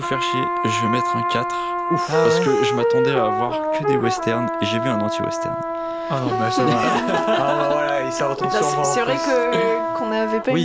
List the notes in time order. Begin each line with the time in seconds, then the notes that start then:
0.01 F4
2.11 A#4
2.45 G#4
2.79 A#4
3.14 F#4
3.49 D#4
3.83 G#4
4.01 F#4
4.18 E4
6.30 F#4
6.98 E4
8.40 F#4
9.05 E4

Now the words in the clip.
faire chier. Je vais mettre un 4. Ouf. Ah parce ouais. que je m'attendais à voir que des westerns et j'ai vu un anti-western. Ah non, mais ça va. ah bah voilà, ça retombe Là, sur c'est- moi. en C'est vrai que qu'on n'avait pas Oui.